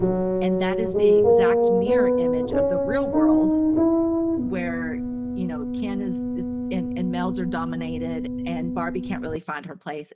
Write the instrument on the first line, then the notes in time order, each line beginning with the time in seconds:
tuba
0.00 F#3
0.93 G#3
1.23 A#3
1.86 B3
2.52 C#4
3.12 D#4
3.76 E4
4.37 B3